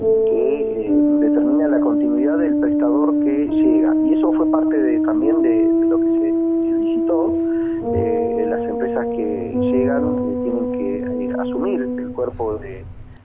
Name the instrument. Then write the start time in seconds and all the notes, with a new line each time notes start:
tuba
0.00 A3
0.86 D4
3.47 D#4
5.20 E4
7.82 A#3
9.52 B3